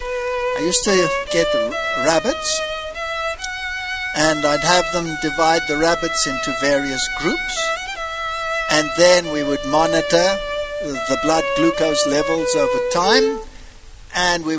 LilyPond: \new Staff \with { instrumentName = "violin" } { \time 4/4 \tempo 4 = 143 b'2 cis''4 d''4 | e''4 dis''2 e''4 | fis''2 e''2 | fis''2 e''2 |
fis''2 e''8 fis''16 g''16 e''4~ | e''2 d''2~ | d''2 e''4 cis''4 | d''4 cis''8 b'4. a'4 | }